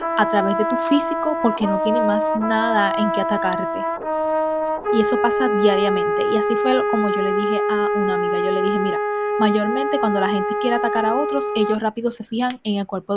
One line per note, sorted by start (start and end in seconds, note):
0.00 1.60 E4
1.63 2.40 D#4
2.40 4.00 E4
4.01 4.81 D#4
4.84 11.78 G#4